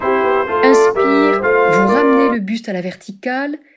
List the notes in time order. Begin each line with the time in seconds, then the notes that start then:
0.00 C4 E4 G4 C5
0.23 B3
0.46 A3 F4 A4
0.70 D5
0.94 G3 G4 A#4 E5
1.37 A3 F4 C5 F5
1.86 A#3 A#4 D5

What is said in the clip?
Inspire, vous ramenez le buste à la verticale